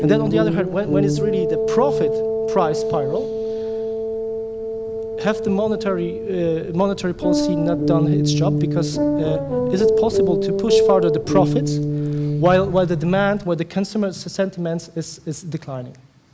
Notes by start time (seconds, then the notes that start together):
0.00 D3
0.29 E3
0.56 F#3
0.86 D3
1.15 A3
7.21 D4
7.77 D3
8.96 D4
9.25 C#4
9.49 B3
9.78 A3
10.12 G3
10.66 A3
11.27 D3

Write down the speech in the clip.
And then on the other hand, when, when it's really the profit price spiral, have the monetary uh, monetary policy not done its job? Because uh, is it possible to push further the profits while, while the demand, while the consumer sentiment is, is declining.